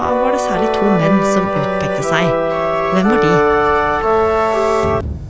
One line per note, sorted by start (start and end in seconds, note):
0.00 0.53 B3
0.00 1.00 F#4
0.00 2.50 B4
0.00 2.02 D5
0.53 1.00 A3
1.00 1.50 G3
1.00 3.01 G4
1.52 1.98 F#3
1.98 2.98 E3
1.98 3.02 E5
2.50 3.00 C#5
3.00 4.02 D3
3.00 4.53 A4
3.00 4.00 D5
3.00 4.02 F#5
4.01 5.01 A3
4.01 5.01 C#5
4.01 5.01 E5
4.53 5.01 G4